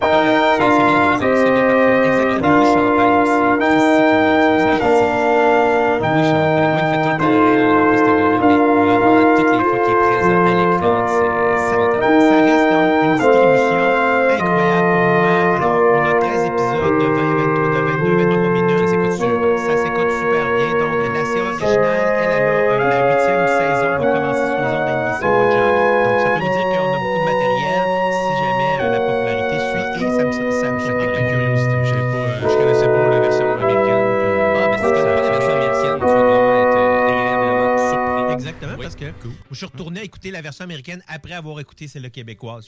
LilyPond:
<<
  \new Staff \with { instrumentName = "trumpet" } { \time 4/4 \tempo 4 = 50 g''8 f''8 dis''4 f''4 g''4 | f''4 g''4 c''4 f''4 | c''4 d''4 g''4 f''4 | dis''4 d''8 c''2~ c''8 |
cis''2 dis''4 f''4 | fis''4 gis''4 ais''2 | fis''4 dis''2 b'4 | e''2 dis''2 | }
  \new Staff \with { instrumentName = "horn" } { \time 4/4 ais'4 c''4 ais'2~ | ais'2 a'4 ais'4 | a'4 ais'2 c''4 | a'4 ais'2 a'4 |
ais'2 c''4 cis''4~ | cis''4 b'4 cis''8 b'8 cis''4~ | cis''4 b'2 fis'4 | b'4 cis''4 b'2 | }
  \new Staff \with { instrumentName = "trombone" } { \time 4/4 dis'8 f'8 g'4 f'4 dis'4 | d'4 dis'4 f'2~ | f'2 dis'4 c'4 | f'2 g'4 f'4~ |
f'2 gis'2 | cis'8 dis'8 f'4 fis'2~ | fis'2. dis'4 | e'4 g'4 fis'2 | }
  \new Staff \with { instrumentName = "tuba" } { \time 4/4 dis'8 d'8 c'4 d'4 dis'4 | ais4 dis4 dis'4 d'8 dis'8 | f'8 f8 ais4 dis'4 a4 | f4 ais4 dis4 f4 |
ais2 gis4 cis'4 | ais4 gis4 fis2 | ais4 b4 b,4 a4 | g4 ais4 b2 | }
>>